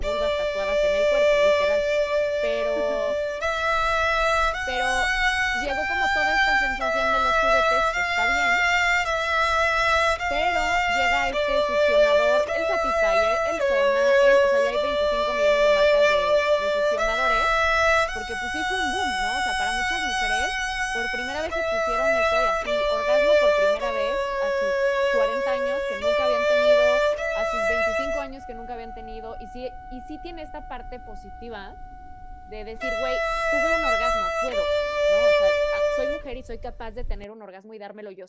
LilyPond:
\new Staff \with { instrumentName = "violin" } { \time 4/4 \tempo 4 = 53 d''2. e''4 | fis''4 g''4 e''4 f''4 | e''4 f''4 d''4 e''4 | cis''4 d''2 e''4 |
fis''2. e''4 | d''4 cis''2 d''4 | e''4 fis''2.~ | fis''4 e''4. d''4. | }